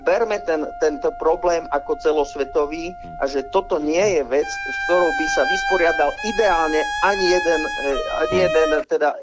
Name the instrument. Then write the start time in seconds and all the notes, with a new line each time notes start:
violin
0.00 F5
4.41 G5
6.17 G#5
7.91 D#5